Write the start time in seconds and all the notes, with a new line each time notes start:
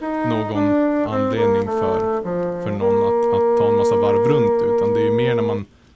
0.00 D#4
0.53 D4
1.10 C4
1.36 A#3
1.65 A3
2.24 F3
2.78 A#3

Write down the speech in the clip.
någon anledning för, för någon att, att ta en massa varv runt, utan det är ju mer när man,